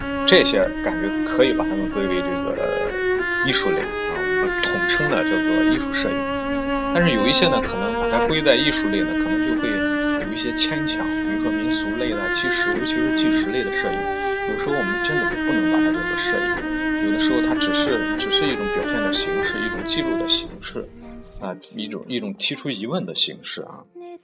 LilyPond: \new Staff \with { instrumentName = "cello" } { \time 4/4 \tempo 4 = 94 cis'4 dis'2 cis'4 | gis'8 fis'8 f'8 g'8 gis'8 fis'8 f'4 | dis'4 cis'2 c'4 | ais4 dis'2 d'4 |
dis'2. f'4 | dis'4 g'2 f'4 | dis'4 f'4 dis'4. d'8 | dis'8 g'8 gis'8 d'8 g'8 f'8 e'4 | }